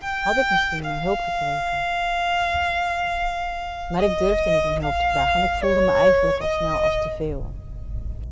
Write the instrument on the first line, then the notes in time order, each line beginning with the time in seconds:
violin
0.00 G5
0.83 F5
3.99 D#5
4.81 F5
5.61 C#5
6.40 D#5